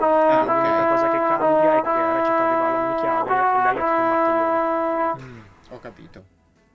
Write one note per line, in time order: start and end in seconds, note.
0.00 0.47 D#4
0.47 1.40 E4
1.40 1.84 D#4
1.84 3.26 E4
3.28 3.76 F#4
3.76 5.18 E4